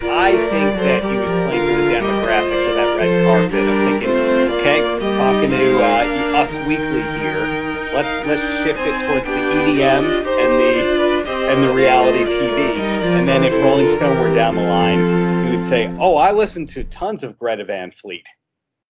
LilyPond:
<<
  \new Staff \with { instrumentName = "violin" } { \time 4/4 \tempo 4 = 120 d''2. f''4 | dis''4 d''4 c''4 ais'4 | c''4 d''4 dis''4 f''4~ | f''4 g''2. |
f''8 g''4 gis''4 g''4 dis''8~ | dis''8 c''4 d''4 dis''4 f''8 | dis''8 d''4 dis''8 d''8 c''4 ais'8~ | ais'4 a'2. | }
  \new Staff \with { instrumentName = "violin" } { \time 4/4 ais'4. c''8 ais'2~ | ais'8 c''4 ais'8 a'4 g'4 | f'2 g'4 c''4 | ais'1~ |
ais'4. c''4 g'4.~ | g'8 c''4. b'8 c''4.~ | c''8 ais'2~ ais'8 a'4 | g'4 f'2. | }
  \new Staff \with { instrumentName = "viola" } { \time 4/4 f'4 g'8 a'8 g'4 f'4 | g'8 f'2 dis'8 d'4 | c'4 ais4. dis'4. | d'4 dis'2.~ |
dis'2~ dis'8 d'4 dis'8 | f'8 g'4 f'4 g'4 f'8~ | f'4. dis'8 f'8 g'8 e'8 f'8 | g'8 c'2.~ c'8 | }
  \new Staff \with { instrumentName = "cello" } { \time 4/4 ais8 a8 g8 fis8 g8 f8 d4 | g8 a8 ais4 f4 g4 | a4 ais4 g4 gis4 | ais4 dis2~ dis8 dis'8~ |
dis'8 d'4 c'4 b4 c'8 | d'8 dis'4 d'4 c'8 ais8 a8~ | a8 ais8 a8 g8 f8 e8 c8 d8 | e4 f2. | }
>>